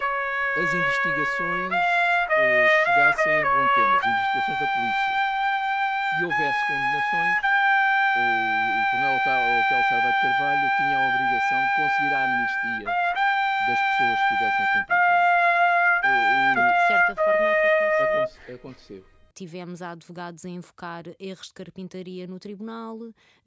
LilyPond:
\new Staff \with { instrumentName = "trumpet" } { \time 4/4 \tempo 4 = 105 cis''2. f''4 | dis''4 f''8 dis''8 cis''4 g''4~ | g''2. gis''4~ | gis''4 g''2.~ |
g''1~ | g''2~ g''8 f''8 g''4~ | g''2 f''2 | g''4 f''4 dis''2 | }